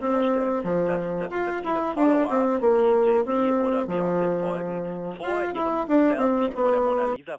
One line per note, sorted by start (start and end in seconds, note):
0.00 0.63 C4
0.63 1.29 F3
1.30 1.62 F4
1.64 1.95 E4
1.95 2.28 D4
2.29 2.60 C4
2.60 3.25 A#3
3.25 3.87 C4
3.87 5.18 F3
5.22 5.54 F4
5.54 5.87 E4
5.88 6.16 D4
6.16 6.49 C4
6.55 7.16 B3